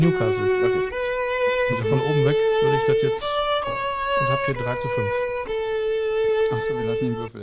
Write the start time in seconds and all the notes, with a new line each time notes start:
0.00 F#4
0.90 B4
1.83 A4
3.21 D5
3.63 C#5
4.55 B4
5.47 A4